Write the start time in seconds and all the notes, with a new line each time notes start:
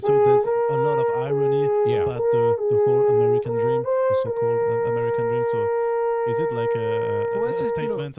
0.02 G#4
0.44 A#4
1.27 G#4
2.15 A#4
2.58 G#4
3.45 A#4
3.84 C5
4.26 A#4